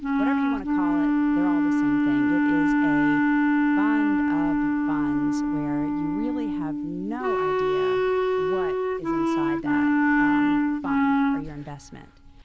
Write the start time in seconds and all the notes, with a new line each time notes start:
0.00 C#4
0.62 D4
7.20 F#4
9.01 E4
9.62 D4
10.81 C#4